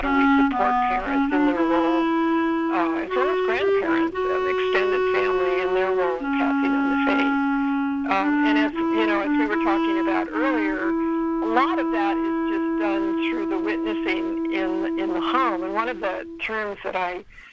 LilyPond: \new Staff \with { instrumentName = "clarinet" } { \time 4/4 \tempo 4 = 117 cis'4 b4 cis'8 d'8 e'4~ | e'2 fis'4 g'8 e'8 | fis'1 | cis'1 |
d'4 e'4 d'8 e'4. | dis'4 e'2.~ | e'1~ | e'1 | }